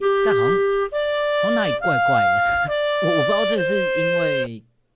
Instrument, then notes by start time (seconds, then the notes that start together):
clarinet
0.00 G4
0.91 D5
1.81 F5
2.67 D5
3.57 C5